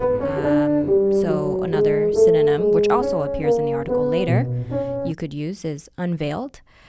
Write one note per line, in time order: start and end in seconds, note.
0.00 0.19 B3
0.19 0.41 C#4
0.43 0.86 D4
0.86 1.27 G3
1.27 1.70 F#3
1.71 2.14 G#3
2.14 2.57 A3
2.57 3.00 G#3
3.00 3.42 C#4
3.42 3.85 A#3
3.88 4.27 B3
4.27 4.70 B2
4.70 5.12 C#4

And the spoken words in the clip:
Um, so another synonym, which also appears in the article later, you could use is unveiled,